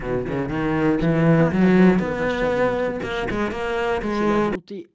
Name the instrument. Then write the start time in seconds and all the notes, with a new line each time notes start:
cello
0.01 B2
0.28 C#3
0.48 D#3
1.01 E3
1.52 F#3
1.99 B3
3.03 A#3
3.30 G#3
3.51 A#3
4.02 G#3